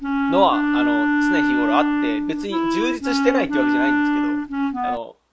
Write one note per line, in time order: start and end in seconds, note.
0.00 0.48 C#4
0.48 2.46 D4
2.48 2.98 E4
3.00 3.47 C#4
3.47 4.47 D4
4.48 4.72 C#4
4.72 4.97 B3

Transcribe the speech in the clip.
のはあの常日頃あって別に充実してないってわけじゃないんですけどあの